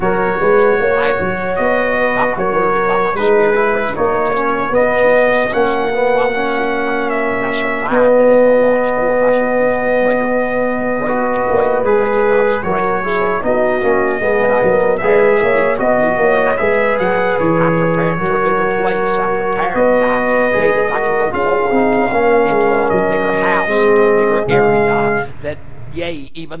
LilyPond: <<
  \new Staff \with { instrumentName = "trumpet" } { \time 4/4 \tempo 4 = 76 cis''2 dis''4 cis''4 | b'4 cis''4 dis''4 fis''4~ | fis''4 e''4 dis''2~ | dis''2. b'4 |
cis''4 dis''2 e''4 | dis''4 e''8 fis''8 cis''2~ | cis''4 dis''2 f''4~ | f''4 dis''2 f''4 | }
  \new Staff \with { instrumentName = "horn" } { \time 4/4 ais'8 b'8 cis''4. b'8 ais'4 | gis'4 fis'2.~ | fis'1~ | fis'2 b'2 |
ais'8 gis'8 fis'4 gis'8 ais'8 b'8 cis''8 | dis''8 cis''8 b'2 ais'4~ | ais'4 b'4. ais'8 gis'4 | ais'2 gis'2 | }
  \new Staff \with { instrumentName = "trombone" } { \time 4/4 fis'1 | dis'8 e'8 dis'8 cis'8 b4 cis'8 b8 | cis'2 b2~ | b2 fis'4 gis'4 |
fis'8 e'8 dis'8 cis'8 b4 gis'4 | fis'4 gis'2 fis'4~ | fis'2 gis'8 fis'8 f'8 dis'8 | cis'2 c'4 gis4 | }
  \new Staff \with { instrumentName = "tuba" } { \time 4/4 fis8 gis8 ais8 fis8 b4 fis4 | gis4 ais4 b4 ais4~ | ais2 b2~ | b2~ b8 ais8 gis4 |
fis4 b8 ais8 gis8 fis8 gis8 ais8 | b8 ais8 gis8 fis8 e4 fis4~ | fis4 b4 gis4 cis'8 c'8 | ais8 gis8 fis4 gis4 cis4 | }
>>